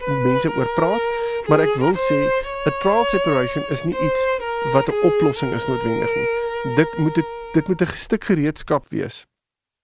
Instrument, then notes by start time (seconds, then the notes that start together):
violin
0.00 B4
0.46 A#4
1.46 G#4
1.81 A#4
1.94 C5
2.43 C#5
3.92 C5
4.39 A#4
4.90 G#4
5.35 A#4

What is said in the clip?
mense oor praat, maar ek wil sê 'n trial separation is nie iets wat 'n oplossing is noodwendig nie. Dit moet dit dit moet 'n stuk gereedskap wees